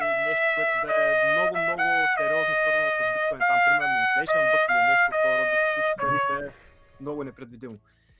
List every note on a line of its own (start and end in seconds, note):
0.00 0.87 E5
0.87 1.52 D#5
1.54 1.75 E5
1.77 2.16 F#5
2.16 3.36 D#5
3.39 3.80 F5
3.80 4.23 F#5
4.27 4.67 D#5
4.67 5.11 F5
5.11 5.98 D#5
5.98 6.42 C#5